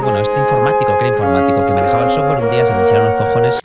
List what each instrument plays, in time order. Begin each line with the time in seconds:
0.00 double bass G#3, trombone G#4, horn C5, flute G#5
1.19 double bass C#4, horn C#5, flute F5
1.81 double bass C4
2.39 double bass A#3, trombone A#4, flute F#5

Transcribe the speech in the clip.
bueno, este informático, que era informático, que manejaba el software, un día se le hincharon los cojones